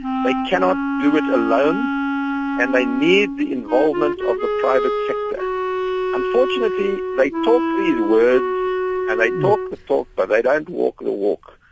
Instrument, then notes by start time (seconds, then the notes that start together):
clarinet
0.00 C4
0.51 C#4
3.65 D#4
3.90 F4
4.17 F#4
4.37 G#4
5.35 F#4
7.29 E4
8.26 F#4